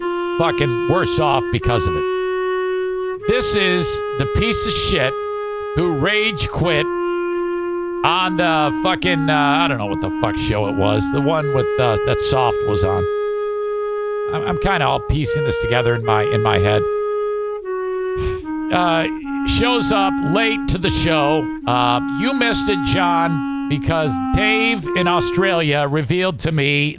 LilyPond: \new Staff \with { instrumentName = "clarinet" } { \time 4/4 \tempo 4 = 75 f'2 fis'2 | gis'1~ | gis'16 f'2 dis'4 cis'8.~ | cis'16 dis'4 cis'4 gis'4.~ gis'16~ |
gis'2. ais'4 | gis'2 fis'4 dis'4 | cis'2 dis'4 cis'4~ | cis'2 c'4 f'4 | }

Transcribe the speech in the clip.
fucking worse off because of it. This is the piece of shit who rage quit on the fucking uh, I don't know what the fuck show it was, the one with uh, that Soft was on. I'm, I'm kind of all piecing this together in my in my head. Uh, shows up late to the show. Uh, you missed it, John, because Dave in Australia revealed to me